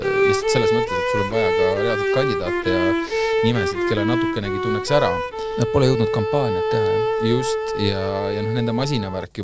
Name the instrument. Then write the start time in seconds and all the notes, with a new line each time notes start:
violin
0.02 G4
0.42 A4
0.86 B4
1.33 A4
1.75 G4
2.44 F4
2.64 E4
3.09 A4
3.54 G4
3.74 F4
3.95 E4
4.44 F#4
4.86 B4
5.31 A4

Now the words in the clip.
äh, lihtsalt selles mõttes, et sul on vaja ka reaalselt kandidaate ja nimesid, kelle natukenegi tunneks ära. Nad pole jõudnud kampaaniat teha, jah. just, ja, ja noh, nende masinavärk